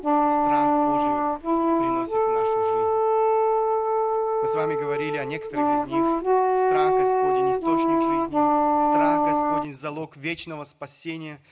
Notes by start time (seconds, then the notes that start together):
0.00 D4
1.40 E4
2.07 A4
5.51 D4
5.87 E4
6.21 F#4
7.59 E4
8.29 D4